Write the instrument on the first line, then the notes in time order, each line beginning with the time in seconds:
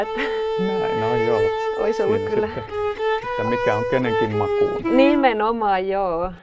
violin
0.00 A4
2.69 G#4
2.98 A4
3.22 B4
4.03 A4
4.31 G#4
4.83 E4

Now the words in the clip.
Että Näin, no joo. Olisi ollut Siinä kyllä... Sitten, että mikä on kenenkin makuun. Nimenomaan joo.